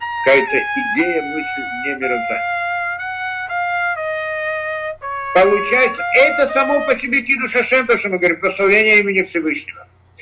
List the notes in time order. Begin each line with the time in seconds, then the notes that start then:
0.00 A#5
0.47 G#5
0.98 F#5
2.01 F5
2.98 F#5
3.49 F5
3.96 D#5
5.01 C#5
5.97 F5
6.47 D#5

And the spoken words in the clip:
какая-то идея, мысль, не мироздания. Получается, это само по себе Киду Шашем, то, что мы говорим, прославление имени Всевышнего.